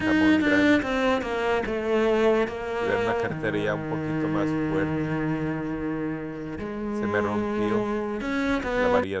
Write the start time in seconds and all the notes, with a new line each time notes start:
0.00 D#4
0.40 D4
0.82 C4
1.21 A#3
1.66 A3
2.47 A#3
3.29 D#3
6.58 G#3
8.20 C#4
8.63 B3